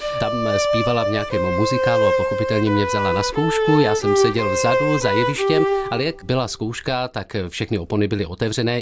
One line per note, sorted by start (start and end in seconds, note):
0.00 1.30 D5
1.30 2.64 C5
2.65 3.32 B4
3.34 4.01 A4
4.01 4.35 G4
4.37 5.01 C5
5.01 5.34 B4
5.37 6.04 G4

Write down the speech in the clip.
Tam zpívala v nějakém muzikálu a pochopitelně mě vzala na zkoušku. Já jsem seděl vzadu za jevištěm, ale jak byla zkouška, tak všechny opony byly otevřené,